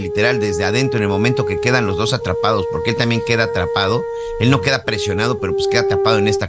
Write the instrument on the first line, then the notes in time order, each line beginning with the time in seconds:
horn
0.00 G#4
2.18 A#4
4.84 G#4
5.38 G4